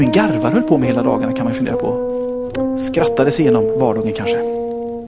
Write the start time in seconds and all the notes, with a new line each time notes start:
0.01 D#4
0.82 C4
1.67 B3
2.54 C4
2.98 A#3
3.40 A3
4.23 A#3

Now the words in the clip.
en garvare höll på med hela dagarna kan man fundera på. Skrattade sig igenom vardagen kanske.